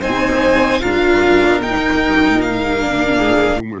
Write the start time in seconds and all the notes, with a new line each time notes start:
0.00 C4 D#4 C5 G#5
0.80 D4 F4 A#4 F5
1.62 D#4 G5
2.40 A#3 F5
2.81 D4
3.17 G#4